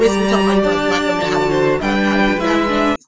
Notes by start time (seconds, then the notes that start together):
0.00 G3 G4 D5 A#5
0.63 D4 A5
1.20 D3 F#4
1.49 C5
1.80 G3 D4 B4 G5
2.36 G#3 E4 E5
2.68 D4